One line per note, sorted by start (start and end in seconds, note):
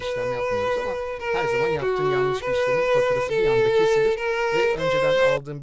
0.00 1.19 B4
1.19 1.79 A#4
1.81 2.41 F#4
2.41 3.28 B4
3.28 4.16 A4
4.16 4.76 A#4
4.78 5.38 C5